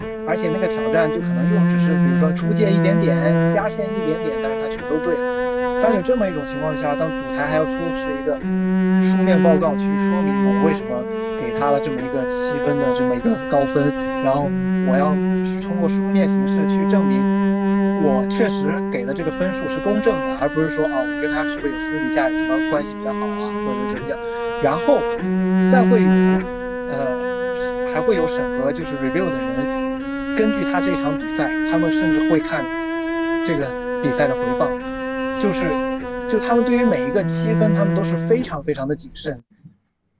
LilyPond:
\new Staff \with { instrumentName = "cello" } { \time 4/4 \tempo 4 = 50 a4 f4 e4 a4 | b4 c'2 fis4 | g4 a4 b4 c'4 | fis4 g2. |
c'4 d'4 dis'4 gis4 | ais4 fis4 b2 | c'4 cis'4 dis'4 e'4 | b4 c'4 b4 e4 | }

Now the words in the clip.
而且那个挑战就可能又只是，比如说出界一点点，压线一点点，但是他全都对了。当有这么一种情况下，当主裁还要出示一个书面报告去说明我为什么给他了这么一个七分的这么一个高分，然后我要通过书面形式去证明我确实给的这个分数是公正的，而不是说啊我跟他是不是有私底下有什么关系比较好啊，或者怎么样，然后再会有呃 还会有审核就是 review 的人。根据他这场比赛，他们甚至会看这个比赛的回放，就是就他们对于每一个七分，他们都是非常非常的谨慎。